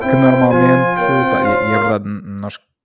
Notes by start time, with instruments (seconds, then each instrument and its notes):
0.00 tuba C4, trombone E4, horn C5, trumpet G5
0.49 tuba F3, trombone F4, trumpet G#5
0.96 tuba A#3, horn C#5, trumpet G5
1.20 tuba C4, horn C5
1.44 tuba C#4, trumpet F5
1.71 horn A#4